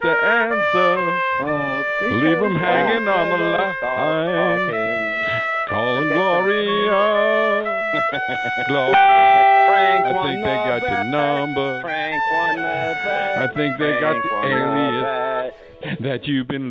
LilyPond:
\new Staff \with { instrumentName = "trumpet" } { \time 4/4 \tempo 4 = 124 ais'4 d''4 c''4 d''4~ | d''4 c''2.~ | c''8. d''4 e''2 d''16~ | d''4.~ d''16 cis''4 d''4 e''16~ |
e''8. fis''2 e''4~ e''16~ | e''8. fis''2.~ fis''16~ | fis''8 g''8 a''4 fis''2 | e''8 d''8 cis''4 a'2 | }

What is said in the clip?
to answer. Oh, Leave 'em because hanging on the line. Calling Gloria. Gloria. Frank I think they got your number Frank won the bet. I think they got the alias that you've been